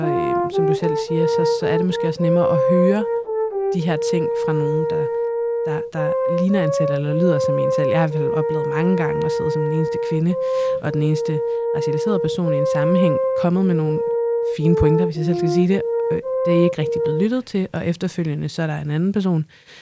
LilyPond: \new Staff \with { instrumentName = "horn" } { \time 4/4 \tempo 4 = 111 f'4 g'8 a'8 ais'4 a'8 ais'8 | c''4. ais'8 a'8 g'8 ais'4~ | ais'2. c''4 | cis''4 c''2 ais'4~ |
ais'2. c''4 | ais'2. c''4~ | c''4 ais'2 a'4 | f'4 ais'4 c''4 ais'4 | }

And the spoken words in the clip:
øh, som du selv siger, så, så er det måske også nemmere at høre de her ting fra nogen, der, der, der ligner en selv, eller lyder som en selv. Jeg har i hvert fald oplevet mange gange at sidde som den eneste kvinde, og den eneste racialiserede person i en sammenhæng, kommet med nogle fine pointer, hvis jeg selv skal sige det, det er ikke rigtig blevet lyttet til, og efterfølgende så er der en anden person,